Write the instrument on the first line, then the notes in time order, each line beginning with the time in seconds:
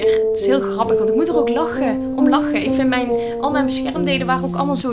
tuba
0.00 A3
0.40 G3
0.85 A3
1.30 A#3
1.74 C4
2.18 D4
2.64 C4
3.06 A#3
3.50 C4
3.94 F3